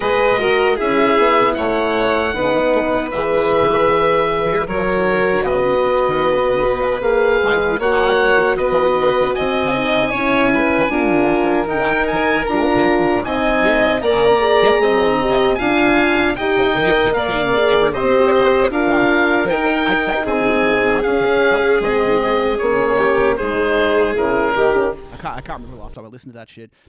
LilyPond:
<<
  \new Staff \with { instrumentName = "oboe" } { \time 4/4 \tempo 4 = 77 dis''4 e''4 fis''2 | e''2 cis''4 dis''4~ | dis''4 f''4 fis''4 dis''4 | gis''2. g''8 gis''8 |
ais''4 gis''4 ais''2 | gis''4 g''4 f''4 dis''4 | f''4 g''4 gis''4 f''4 | dis''4 cis''4 c''4 ais'4 | }
  \new Staff \with { instrumentName = "violin" } { \time 4/4 b'8 ais'8 gis'4 cis''4 b'4~ | b'2 ais'4 b'4~ | b'2 cis''4 b'4 | dis''4 cis''8 b'8 ais'2~ |
ais'4 dis''4 d''4 dis''4 | f''4 dis''4 d''4 c''4 | ais'2 gis'2~ | gis'4. g'8 gis'4. g'8 | }
  \new Staff \with { instrumentName = "horn" } { \time 4/4 gis'8 fis'8 e'2 dis'4 | gis'2 fis'2~ | fis'4 gis'4 fis'2~ | fis'8 dis'8 e'4 f'4 dis'4 |
f'4 dis'4 ais'8 gis'4 g'8 | f'4 g'8 ais'4 gis'8 g'4 | f'4 dis'2 cis'4 | c'4 cis'4 dis'4 e'8 dis'16 cis'16 | }
  \new Staff \with { instrumentName = "bassoon" } { \time 4/4 gis4 cis'8 b8 a4 b4 | e2 fis4 b4~ | b4 ais8 gis8 ais4 b4 | c'4 cis'4 d'4 dis'4 |
d'4 c'4 ais4 c'4 | d'4 dis'4 ais4 c'4 | d'4 dis'4 c'4 cis'4 | gis4 ais4 gis4 cis8 dis8 | }
>>